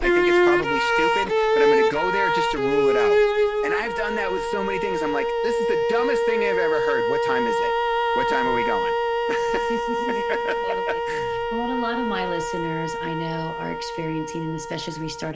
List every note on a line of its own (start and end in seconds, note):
0.02 0.62 F4
0.62 1.26 A#4
1.29 1.92 A4
1.93 2.55 A#4
2.55 3.83 G#4
3.84 15.31 A#4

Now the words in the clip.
I think it's probably stupid, but I'm going to go there just to rule it out. And I've done that with so many things. I'm like, this is the dumbest thing I've ever heard. What time is it? What time are we going? Totally. What a lot of my listeners I know are experiencing, and especially as we start